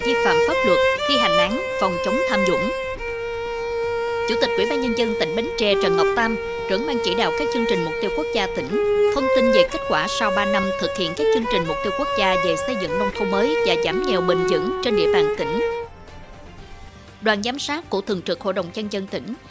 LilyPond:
\new Staff \with { instrumentName = "violin" } { \time 4/4 \tempo 4 = 121 ais'4 c''4 d''4 c''4~ | c''2 ais'2~ | ais'2.~ ais'8 g'8~ | g'8 ais'2.~ ais'8~ |
ais'4. gis'4 c''4 cis''8~ | cis''2~ cis''8 a'8 b'8 cis''8~ | cis''2 b'8 ais'4. | fis'2 gis'4 ais'4 | }